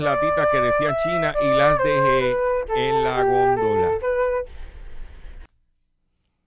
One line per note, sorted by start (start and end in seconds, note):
0.00 0.87 D5
0.87 1.32 E5
1.34 1.78 D5
1.78 2.20 C5
2.20 2.64 B4
2.68 3.13 A4
3.14 3.56 G4
3.56 4.00 A4
4.01 4.45 B4